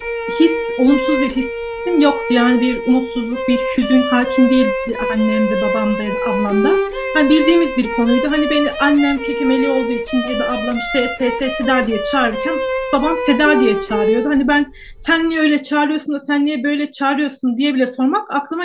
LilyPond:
\new Staff \with { instrumentName = "violin" } { \time 4/4 \tempo 4 = 134 ais'2 c''4 ais'4~ | ais'2.~ ais'8 c''8~ | c''8 d''4 c''4. b'8 c''8~ | c''4. b'4 g'4 c''8~ |
c''4. ais'8 c''8 d''4 dis''8 | f''8 ais'2 dis''8 d''8 dis''8 | f''4 ais'8 dis''8 c''8 d''4 c''8~ | c''4 b'4 g'4 a'4 | }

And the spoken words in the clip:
his, olumsuz bir hissim yoktu. Yani bir umutsuzluk, bir hüzün hakim değildi annemde, babamda ya da ablamda. Hani bildiğimiz bir konuydu. Hani beni annem kekemeli olduğu için ya da ablam işte SS Seda diye çağırırken babam Seda diye çağırıyordu. Hani ben sen niye öyle çağırıyorsun da sen niye böyle çağırıyorsun diye bile sormak aklıma